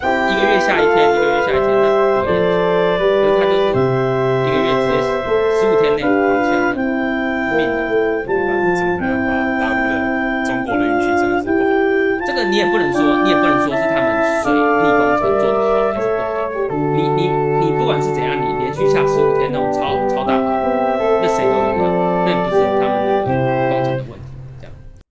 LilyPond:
<<
  \new Staff \with { instrumentName = "clarinet" } { \time 4/4 \tempo 4 = 80 g''4 f''4 e''4 d''4~ | d''4 e''2. | f''4 g''2 a''4 | g''2~ g''16 f''4 g''8.~ |
g''16 a''4 g''4 a''4 f''8.~ | f''16 e''4.~ e''16 d''2~ | d''2. e''4~ | e''4 d''2 c''4 | }
  \new Staff \with { instrumentName = "flute" } { \time 4/4 g'4 a'8 b'8 c''2 | b'4 c''2. | b'4 c''2.~ | c''1~ |
c''4~ c''16 d''4 e''4 d''8.~ | d''4~ d''16 cis''4 a'4.~ a'16~ | a'4 b'4 g'2 | a'2 g'2 | }
  \new Staff \with { instrumentName = "horn" } { \time 4/4 e'4 f'4 g'4 a'4 | g'2. a'4 | g'8 f'8 e'2 f'4 | e'2~ e'16 f'4 g'8.~ |
g'16 f'2 e'4 a'8.~ | a'16 ais'4 a'8. g'16 fis'4.~ fis'16~ | fis'4 g'4 d'8 b8 c'4~ | c'2 b4 e'4 | }
  \new Staff \with { instrumentName = "tuba" } { \time 4/4 c'8 b8 a4 g4 f4 | g4 c4 c'8 b8 a4 | d'4 c'4 ais8 a8 g8 f8 | c'2~ c'16 d'4 e'8.~ |
e'16 f'4 d'4 cis'4 d'8.~ | d'16 g4 a4 d4.~ d16~ | d4 g8 a8 b8 g8 c'8 b8 | a8 g8 f4 g4 c4 | }
>>